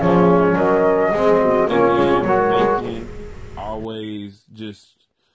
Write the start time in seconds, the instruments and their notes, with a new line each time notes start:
0.00 double bass F3, trombone C#4, horn G#4, flute C#5
0.55 double bass F#3, horn A#4, flute D#5
1.11 double bass G#3, trombone C4, horn G#4
1.40 horn F#4
1.68 double bass A#3, trombone C#4, horn F4, flute C#5
1.97 double bass G#3
2.24 double bass F#3, trombone F#4, horn A#4
2.57 double bass G#3